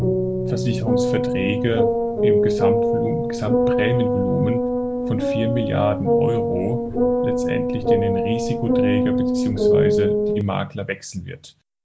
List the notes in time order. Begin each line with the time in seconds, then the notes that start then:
0.00 F#3
0.85 B3
1.76 A#3
2.16 G#3
2.59 A#3
3.47 B3
5.18 C#4
6.05 A#3
6.96 B3
7.85 A#3
8.66 B3
9.57 G#3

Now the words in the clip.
Versicherungsverträge im Gesamtprämienvolumen von 4 Milliarden Euro letztendlich den Risikoträger beziehungsweise die Makler wechseln wird.